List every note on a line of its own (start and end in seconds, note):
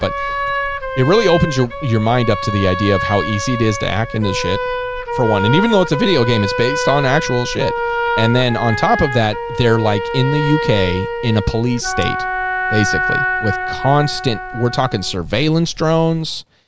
0.00 0.81 C#5
0.81 1.65 C5
1.69 4.21 C#5
4.21 5.06 B4
5.06 5.91 A#4
5.91 7.58 B4
7.58 8.43 A#4
8.46 9.31 G#4
9.31 11.81 A#4
11.81 15.19 F#4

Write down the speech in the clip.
But it really opens your your mind up to the idea of how easy it is to hack into shit. For one, and even though it's a video game, it's based on actual shit. And then on top of that, they're like in the UK in a police state, basically, with constant. We're talking surveillance drones,